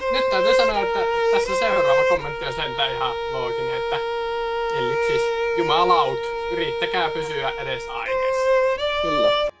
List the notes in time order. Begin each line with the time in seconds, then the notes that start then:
0.00 C5
0.74 A#4
1.45 C5
2.20 A#4
8.05 C5
8.78 D5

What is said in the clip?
nyt täytyy sanoa, että tässä seuraava kommentti on sentään ihan looginen, että ellipsis, jumalaut, yrittäkää pysyä edes aiheessa. Kyllä.